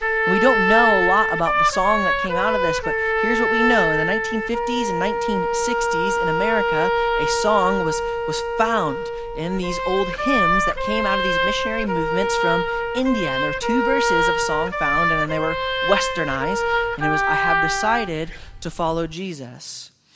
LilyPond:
\new Staff \with { instrumentName = "oboe" } { \time 4/4 \tempo 4 = 106 a'2~ a'8 d''8 cis''4 | b'4 a'2. | ais'1~ | ais'1~ |
ais'4 c''4 d''4 c''4~ | c''4 ais'2 c''4 | ais'2 d''4 c''4~ | c''4 ais'4 g'2 | }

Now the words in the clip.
And we don't know a lot about the song that came out of this, but here's what we know. In the 1950s and 1960s in America, a song was, was found in these old hymns that came out of these missionary movements from India. And there were two verses of a song found, and then they were westernized. And it was, I have decided to follow Jesus.